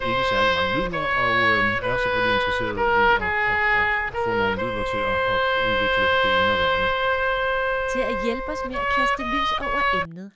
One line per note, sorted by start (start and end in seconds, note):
0.00 0.89 C5
0.92 1.82 C#5
1.82 2.73 B4
2.76 3.19 A#4
3.19 4.11 G#4
4.13 4.57 A#4
4.57 8.69 C5
8.72 9.18 C#5
9.18 9.61 D#5
9.61 10.05 C#5